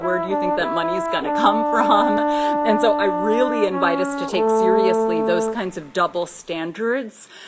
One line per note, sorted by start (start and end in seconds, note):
0.00 0.29 E4
0.29 0.60 D4
0.61 1.23 E4
1.24 3.69 D4
3.69 4.31 C#4
4.34 5.57 A3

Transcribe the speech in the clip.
Where do you think that money is going to come from? And so I really invite us to take seriously those kinds of double standards